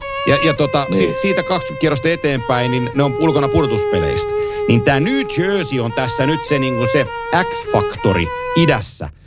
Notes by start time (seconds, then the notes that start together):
0.01 C#5
0.56 C5
2.36 A#4
2.94 G#4
5.88 A#4
6.47 C5
7.05 A#4
7.64 G#4
7.97 A#4
8.23 B4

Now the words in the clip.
Ja, ja tota, Niin. sit, siitä 20 kierrosta eteenpäin, niin ne on ulkona pudotuspeleistä. Niin tämä New Jersey on tässä nyt se, niin kuin se X-faktori idässä.